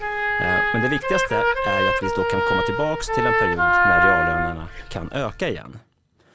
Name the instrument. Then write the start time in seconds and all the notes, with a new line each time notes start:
oboe
0.00 G#4
1.02 C5
1.29 A#4
1.55 C5
2.02 A#4
3.07 A4
3.56 F4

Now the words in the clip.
Eh, men det viktigaste är ju att vi då kan komma tillbaks till en period när reallönerna kan öka igen.